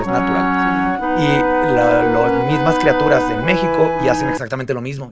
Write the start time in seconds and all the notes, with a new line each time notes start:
0.00 F#3 C#4 C#5 F#5
0.98 B3 D#4 B4
1.96 A#3
2.19 C#4
2.45 B3 D#4
3.42 E3 E4 G#5
3.93 D#4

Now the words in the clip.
es natural. Sí, sí, sí. Y la- las mismas criaturas en México y hacen exactamente lo mismo.